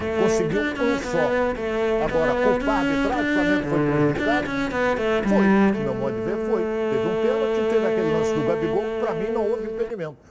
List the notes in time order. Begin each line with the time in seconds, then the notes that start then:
0.00 A3
0.52 D4
0.76 C#4
1.03 B3
1.56 A3
2.09 B3
2.60 C#4
3.13 D4
3.63 D3
4.18 D4
4.46 C#4
4.71 B3
4.97 A3
5.24 G3
5.73 A3